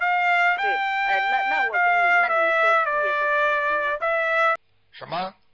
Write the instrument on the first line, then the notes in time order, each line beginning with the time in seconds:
trumpet
0.00 F5
0.58 G5
1.72 F5
2.28 E5
2.85 D5
4.01 E5